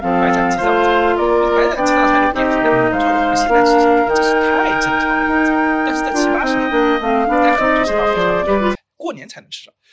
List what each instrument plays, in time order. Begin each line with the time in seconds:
0.00 bassoon F3, clarinet C4, oboe A4, flute F5
0.57 bassoon A3, clarinet F4, oboe C5
1.16 bassoon A#3, oboe A#4, flute D5
1.74 bassoon B3, clarinet D4, oboe D5, flute G5
2.32 bassoon C4, clarinet D#4, oboe G4, flute D#5
2.62 bassoon A#3
2.91 bassoon G#3, oboe C5, flute F5
3.47 bassoon A#3, clarinet D4, oboe A#4
4.07 bassoon D#3, clarinet D#4, flute G5
5.27 bassoon D#4
6.12 bassoon D4, clarinet F4
6.39 bassoon C4, clarinet D#4, oboe D#5
6.69 bassoon A#3, clarinet D4
7.00 bassoon A3, clarinet C4, flute F5
7.26 bassoon B3, clarinet D4, oboe D5
7.56 bassoon C4, clarinet D#4, flute D#5
7.86 bassoon G#3, clarinet G#4, oboe C5
8.15 bassoon F3, flute D5
8.45 bassoon G3, clarinet G4, oboe B4
8.60 clarinet F4